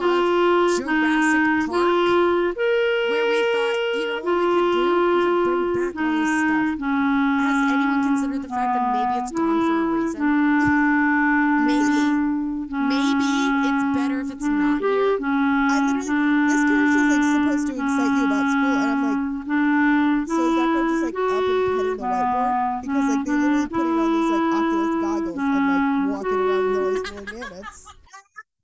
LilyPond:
\new Staff \with { instrumentName = "clarinet" } { \time 4/4 \tempo 4 = 71 f'4 dis'4 f'4 ais'4~ | ais'4 f'2 dis'4 | cis'2 b4 e'4 | d'2. cis'4~ |
cis'4 d'8 g'8 cis'4 d'4~ | d'4 cis'2 d'4 | e'4 fis'4 b4 cis'8 d'8 | e'2 cis'4 fis'4 | }